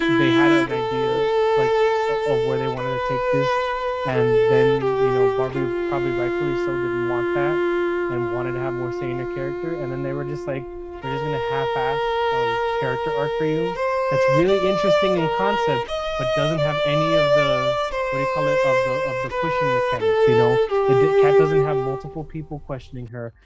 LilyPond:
\new Staff \with { instrumentName = "violin" } { \time 4/4 \tempo 4 = 87 e'4 a'2. | b'2 a'4 g'4 | f'1~ | f'1 |
ais'1 | c''4 d''4 ais'4 dis''4 | d''2 c''2 | b'4 a'4 g'2 | }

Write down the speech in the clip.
they had an idea like of where they wanted to take this, and then you know Barbie probably rightfully so didn't want that and wanted to have more say in her character, and then they were just like, we're just gonna half-ass uh, this character arc for you. That's really interesting in concept, but doesn't have any of the what do you call it of the of the pushing mechanics you know? It Kat doesn't have multiple people questioning her.